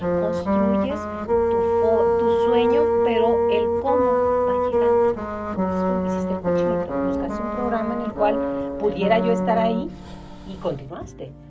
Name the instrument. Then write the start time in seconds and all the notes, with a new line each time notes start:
bassoon
0.00 F3
0.44 G3
0.88 G#3
1.27 A#3
3.85 B3
4.70 A#3
5.15 G#3
5.56 F#3
6.42 F3
6.87 C#3
7.27 G#3
8.14 C#3
8.99 F#3